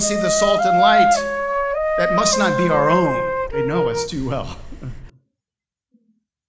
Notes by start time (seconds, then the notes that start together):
0.00 D#5
0.58 F5
1.15 C#5
1.73 D#5
2.32 C5
3.51 A#4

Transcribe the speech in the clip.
see the salt and light that must not be our own. They know us too well.